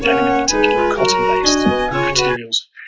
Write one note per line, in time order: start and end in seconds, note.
0.00 0.49 A#3
0.00 0.48 C#4
0.00 0.47 C#5
0.00 0.45 F#5
0.45 0.71 D#4
0.45 0.95 B4
0.45 0.93 G#5
0.51 0.97 G#3
0.74 0.94 F4
0.94 1.43 F#3
0.94 1.89 F#4
0.94 1.42 A#4
0.94 1.43 A#5
1.43 1.66 D4
1.43 1.91 D#5
1.43 2.14 G#5
1.67 1.90 B3
1.90 2.36 C#3
1.90 2.11 F4
1.90 2.15 C#5
2.11 2.35 F#4
2.11 2.36 B4
2.11 2.28 F#5
2.28 2.36 G#5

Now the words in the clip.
denim in particular and cotton based uh, materials